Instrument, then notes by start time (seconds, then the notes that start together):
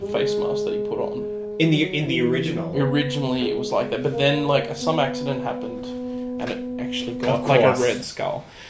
tuba
0.00 G#3
1.69 F#3
2.04 E3
2.73 B3
3.39 G#3
4.11 A#3
4.79 B3